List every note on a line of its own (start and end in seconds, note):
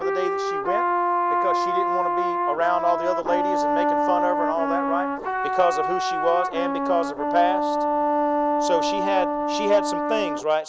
0.00 0.64 G4
0.64 2.58 F4
2.58 3.24 E4
3.28 4.55 D4
4.55 5.21 C#4
5.25 6.52 F#4
6.52 7.16 C#4
7.16 10.42 D4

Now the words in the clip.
of the day that she went because she didn't want to be around all the other ladies and making fun of her and all that, right? Because of who she was and because of her past. So she had she had some things, right?